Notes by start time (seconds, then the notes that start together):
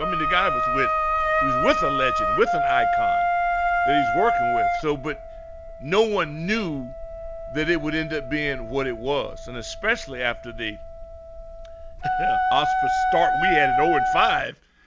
0.00 D#5
2.44 F5
4.80 E5
12.01 F#5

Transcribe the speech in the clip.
I mean, the guy was with, he was with a legend, with an icon that he's working with. So, but no one knew that it would end up being what it was, and especially after the auspicious start we had at 0 and 5.